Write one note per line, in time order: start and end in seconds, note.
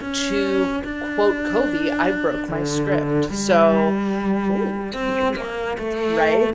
0.00 0.82 C#4
0.84 2.48 D4
2.48 3.29 D3
3.29 4.93 G3
4.93 5.34 C4
5.36 5.77 A#3
5.78 6.53 A3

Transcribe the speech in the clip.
to quote Covey, I broke my script. So, ooh, tell me more. Right.